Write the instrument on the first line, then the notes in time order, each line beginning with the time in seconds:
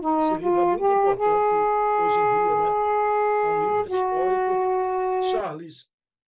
saxophone
0.00 D#4
0.39 F4
0.77 G4
1.16 G#4
3.86 F#4